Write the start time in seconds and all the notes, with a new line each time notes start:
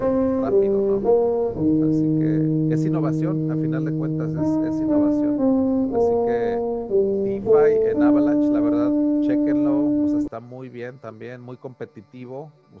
0.00 C4
0.49 G3
1.03 A#3
1.56 D#3
4.36 D#4
4.88 D4
5.38 C4
5.91 A#3
6.89 G3
7.45 A3
7.93 D4